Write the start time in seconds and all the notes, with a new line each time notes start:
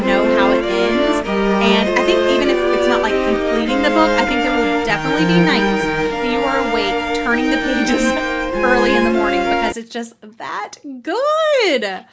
0.00 A3 C4 F4 C5
0.62 A#3 D5
0.93 A3 D4
1.23 G3 G4 A#4 D#5
1.83 A3 F4 C5
2.44 B3 G4 D5
3.05 C4 D#4 D#5
3.35 A#3
3.66 G#3 C5 F5
4.26 A#3 D4 A#4
4.85 D#3 D#4 G5
5.18 F3
5.47 G3
5.82 D#3
6.09 A#3 D4 F5
7.29 D#4 G5
7.61 D4
7.87 C4 C5
8.18 A#3
8.52 G#3 F4 G#5
9.07 C#4 F5
9.44 A#4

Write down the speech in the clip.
know how it ends. And I think even if it's not like completing the book, I think there will definitely be nights that you are awake turning the pages early in the morning because it's just that good.